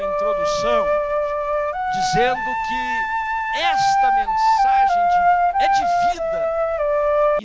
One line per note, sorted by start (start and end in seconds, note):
0.00 1.72 D5
1.72 2.34 F#5
2.34 3.60 A5
3.61 4.24 G5
4.26 4.57 A5
4.57 4.89 G5
4.89 5.52 F5
5.53 5.81 G5
5.81 6.13 F5
6.17 6.78 E5
6.78 7.39 D5